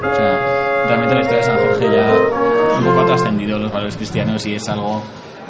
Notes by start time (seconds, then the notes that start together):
0.00 C#4 G#4 C#5 F5
1.06 C4
1.26 A#3 A#4
1.54 G#3 C5
1.78 G3 A#3 A#4 D#5
2.05 A3 C4
2.30 A#3 C#4 C#5
2.56 D#4
2.79 F3 F4 A4 C5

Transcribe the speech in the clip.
O sea, realmente la historia de San Jorge ya un poco ha trascendido los valores cristianos y es algo